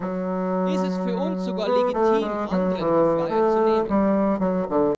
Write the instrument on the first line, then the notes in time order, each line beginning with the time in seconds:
bassoon
0.00 F#3
1.64 B3
1.93 A3
2.20 G#3
2.50 F#3
2.78 E3
3.29 A3
3.89 G3
4.39 F#3
4.69 D3